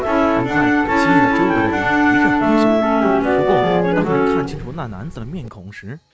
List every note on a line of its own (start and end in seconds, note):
0.00 2.60 A4
0.00 0.41 E5
0.06 0.44 C#4
0.06 0.46 E4
0.44 0.85 D4
0.44 0.87 D4
0.44 0.86 F#5
0.86 1.69 C#4
0.86 1.05 E4
0.86 1.48 A5
1.05 1.26 D4
1.28 1.78 E4
1.48 1.68 G5
1.70 2.41 D4
1.70 2.39 F#5
1.78 2.79 D4
2.39 3.02 A3
2.39 3.21 E5
2.64 2.81 E4
2.79 3.41 C#4
2.79 3.01 A4
3.01 3.21 F#3
3.01 3.22 G4
3.21 3.62 B3
3.21 3.63 F#4
3.21 3.82 D5
3.42 3.83 B3
3.62 4.04 F3
3.62 4.02 G#4
3.82 3.93 C#4
3.82 3.92 C#5
3.92 4.03 D4
3.92 4.02 B4
4.02 4.45 F#3
4.02 4.48 C#4
4.02 4.43 F#4
4.02 4.46 A4